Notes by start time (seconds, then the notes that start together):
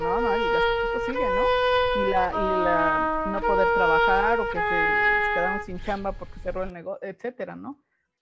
0.00 A#4
1.14 B4
2.31 D#4
3.42 A#4
4.55 G#4